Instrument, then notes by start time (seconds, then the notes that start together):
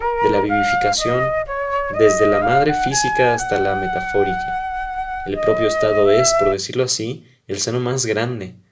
flute
0.00 A#4
0.48 F5
0.97 D#5
1.46 C#5
1.93 D#5
2.41 F5
2.66 F#5
2.90 G#5
3.37 F#5
5.33 D#5
6.05 E5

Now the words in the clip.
de la vivificación, desde la madre física hasta la metafórica. El propio Estado es, por decirlo así, el seno más grande.